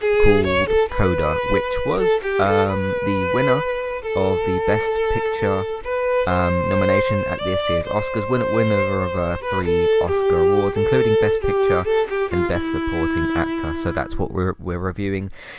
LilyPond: \new Staff \with { instrumentName = "violin" } { \time 4/4 \tempo 4 = 134 gis'4 cis''8 a'8 b'2~ | b'8 a'8 g'8 a'8 b'2~ | b'4 a'2.~ | a'4 b'4 c''2~ |
c''8 d''4 c''2~ c''8~ | c''4 b'8 a'4 g'4. | a'4. g'4 a'8 g'8 f'8 | e'1 | }